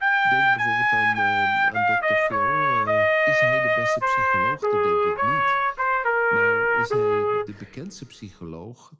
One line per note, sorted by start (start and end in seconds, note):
0.00 0.58 G5
0.58 1.15 G#5
1.15 1.72 G5
1.74 2.01 F5
2.01 2.30 D#5
2.31 2.86 C#5
2.86 4.00 D#5
4.00 4.58 C5
4.62 5.16 G#4
5.16 5.74 C#5
5.77 6.04 C5
6.04 6.90 A#4
6.90 7.48 G#4